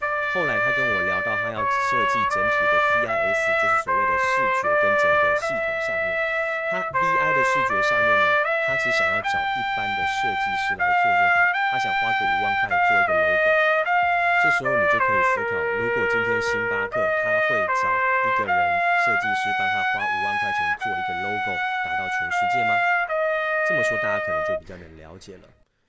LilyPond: \new Staff \with { instrumentName = "trumpet" } { \time 4/4 \tempo 4 = 78 d''2 cis''4 d''4 | e''4 c''4 d''4 e''4~ | e''4 c''4 d''4 e''4 | g''2 f''4 g''4~ |
g''8 f''8 dis''4 f''4 d''8 c''8 | ais'2 dis''4 c''4 | f''4 fis''4 gis''4 fis''4~ | fis''4 f''4 dis''2 | }